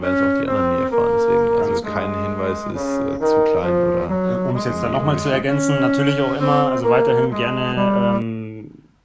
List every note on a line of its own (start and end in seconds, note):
0.01 0.46 C#4
0.46 0.90 C4
0.90 1.81 A#3
1.83 2.73 G#3
2.73 3.19 C#3
3.19 3.61 D#3
3.61 4.07 F3
4.08 4.52 F#3
4.52 5.43 G#3
5.46 6.37 C#4
6.39 6.82 C4
6.82 7.27 A#3
7.31 7.75 G#3
7.75 8.20 G3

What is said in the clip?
werden es auch die anderen nie erfahren. Deswegen, Ganz also genau. kein Hinweis ist äh, zu klein oder. Äh, um es jetzt dann nochmal zu ergänzen, natürlich auch immer, also weiterhin gerne, ähm,